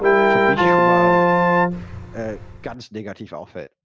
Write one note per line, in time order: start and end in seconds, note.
0.00 0.57 G3
0.00 0.56 E4
0.00 0.59 A#4
0.00 0.57 G5
0.56 1.73 F3
0.56 1.70 F4
0.56 1.75 C5
0.56 1.71 A5